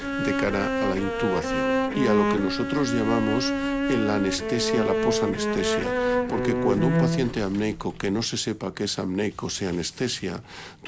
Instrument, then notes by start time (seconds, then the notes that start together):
cello
0.00 C#4
0.49 C4
0.97 A#3
1.43 C4
1.93 G#3
2.37 C#4
4.39 A3
5.35 G#3
5.58 A3
5.82 B3
6.29 B2
6.76 E3